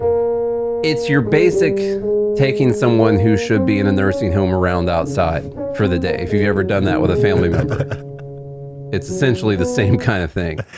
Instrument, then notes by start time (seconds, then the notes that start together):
tuba
0.00 A#3
1.25 G#3
1.52 G3
2.00 G#3
2.99 A#3
3.53 C4
4.05 C#4
5.03 C#3
5.56 C#4
5.80 C4
6.06 A#3
6.28 G#3
6.56 F#3
6.83 D#3
7.06 G#3
7.58 C#3
9.08 F#3
9.56 B3